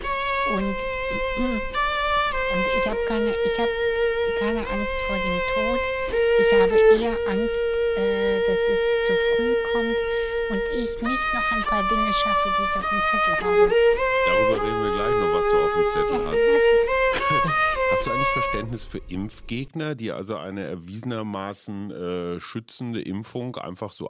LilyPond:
\new Staff \with { instrumentName = "viola" } { \time 4/4 \tempo 4 = 103 cis''4 c''2 d''4 | c''4 ais'2. | c''2~ c''8 ais'4 a'8 | ais'1~ |
ais'2. dis''4 | d''2 dis''4 gis'8 ais'8 | c''4 gis'2. | ais'4 c''8 cis''8 dis''8 c''8 cis''4 | }